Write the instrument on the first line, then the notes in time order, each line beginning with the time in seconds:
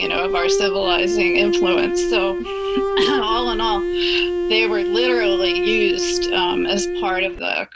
viola
0.00 G4
0.82 F4
2.44 G4
3.26 F4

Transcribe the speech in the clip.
you know, of our civilizing influence. So, all in all, they were literally used um, as part of the